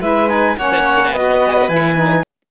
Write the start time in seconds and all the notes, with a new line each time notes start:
0.00 G#3 E4 B4 E5
0.27 D#4 G#5
0.57 A#3 C#4 C#5 F#5
1.09 B3 F#4 B4 D#5
1.68 E3 E4 G#5
1.96 D#4